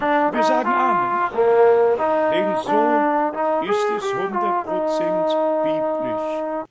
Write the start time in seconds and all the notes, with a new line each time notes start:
0.00 D4
0.33 D#4
0.65 F4
1.33 A#3
1.98 D#4
2.66 D4
3.33 D#4
3.66 G#4
4.01 G4
4.32 F4
4.66 D#4